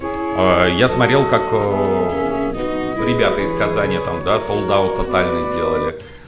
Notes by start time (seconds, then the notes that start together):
0.00 C#4 E4 G#4 C#5
0.83 F#3 F#4 A4 D#5
1.66 G#3 B3 G#4 E5
2.10 A#3 C#4
2.52 B3 D#4 F#4 D#5
2.95 G#3 E4 B4
3.17 F#4
3.37 E3 G#4 C#5
3.82 C#3
4.20 F#3 F#4 A#4
5.06 B3 B4 D5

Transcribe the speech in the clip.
Э, Я смотрел, как э, ребята из Казани там, да, солдат тотальный сделали